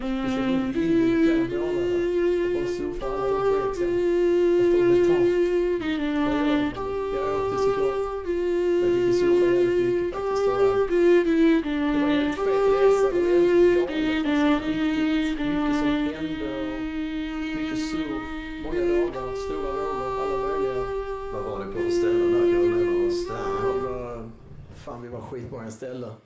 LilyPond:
\new Staff \with { instrumentName = "viola" } { \time 4/4 \tempo 4 = 80 c'4 e'4 f'2 | g'4 f'2~ f'8. dis'16 | d'4 g'2 f'4~ | f'4. g'4 f'8 e'8 d'8~ |
d'8 g'4 f'4 dis'8 d'8 dis'8~ | dis'8 d'4 dis'2~ dis'8~ | dis'4 f'8 g'2~ g'8~ | g'4 f'2 g'4 | }